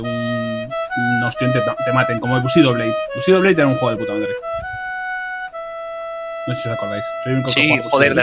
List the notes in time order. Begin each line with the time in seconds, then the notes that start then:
0.03 D#5
0.69 E5
0.89 F#5
1.34 D#5
1.76 E5
2.23 F#5
2.43 E5
2.66 D#5
3.08 C#5
3.53 D#5
3.95 B4
4.41 E5
4.61 F#5
5.52 E5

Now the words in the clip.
un, un ostión te, te maten, como el Bushido Blade. Bushido Blade era un juego de puta madre. No sé si os acordáis. Soy que Sí, joder, de